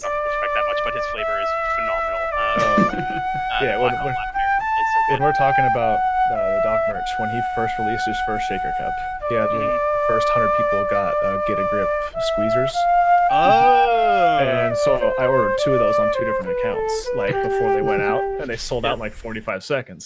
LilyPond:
\new Staff \with { instrumentName = "flute" } { \time 4/4 \tempo 4 = 104 d''2 e''2 | d''4 fis''2~ fis''8 g''8 | a''4 g''4 fis''4 e''4 | fis''1 |
d''1~ | d''4 e''4 f''4 g''4 | f''4 e''8 d''8 c''4 d''4 | c''8 b'8 a'8 b'8 g'2 | }